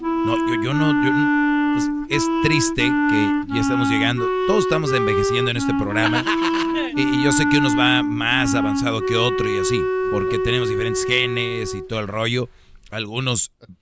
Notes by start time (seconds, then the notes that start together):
0.00 E4
0.68 D4
2.08 E4
2.75 D4
3.45 C#4
4.13 F#4
4.83 G4
5.52 C#4
5.86 D#4
6.21 E4
6.89 D4
8.28 C#4
8.96 F#4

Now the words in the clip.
no, yo, yo no, yo no. Entonces, es triste que ya estamos llegando, todos estamos envejeciendo en este programa. y, y yo sé que unos va más avanzado que otro y así, porque tenemos diferentes genes y todo el rollo. Algunos,